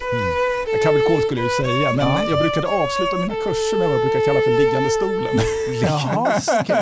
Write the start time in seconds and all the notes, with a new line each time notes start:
0.00 B4
0.65 A4
1.36 B4
1.63 C#5
2.00 D5
2.65 C#5
3.29 A4